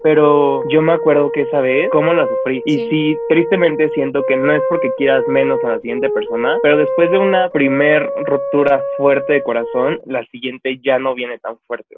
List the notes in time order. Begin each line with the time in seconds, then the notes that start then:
0.00 A#4
1.66 C5
2.52 A#4
4.14 C5
4.97 A#4
5.85 G#4
6.25 A#4
6.66 C5
7.50 C#5
9.58 A#4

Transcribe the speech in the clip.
Pero yo me acuerdo que esa vez, cómo la sufrí. Y sí, tristemente siento que no es porque quieras menos a la siguiente persona, pero después de una primer ruptura fuerte de corazón, la siguiente ya no viene tan fuerte.